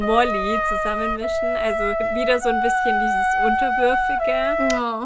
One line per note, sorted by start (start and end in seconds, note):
0.00 1.18 D#5
1.20 2.39 E5
2.39 4.19 F#5
4.19 4.79 E5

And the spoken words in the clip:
Molly zusammenmischen. Also wieder so ein bisschen dieses Unterwürfige. Oh.